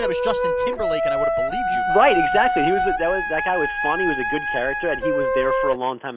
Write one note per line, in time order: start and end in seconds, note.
0.00 0.74 B4
0.76 1.49 E5
1.49 2.96 F#5
2.96 5.00 G#5
5.00 5.74 C5